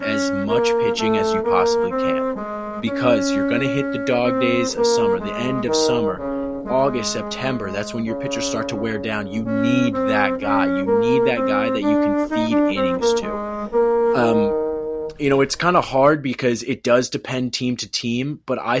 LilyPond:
\new Staff \with { instrumentName = "bassoon" } { \time 4/4 \tempo 4 = 127 cis'4 ais4 a4 ais4 | c'4 gis4 cis'2~ | cis'4 c'4 ais4 gis4 | dis4 cis4 gis2~ |
gis4 cis2. | cis'4 c'4 cis'4 ais4 | c'4 d'4 dis'8 d'8 c'8 ais8 | gis4 ais4 dis2 | }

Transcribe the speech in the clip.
as much pitching as you possibly can because you're going to hit the dog days of summer, the end of summer, August, September. That's when your pitchers start to wear down. You need that guy. You need that guy that you can feed innings to. Um, you know, it's kind of hard because it does depend team to team, but I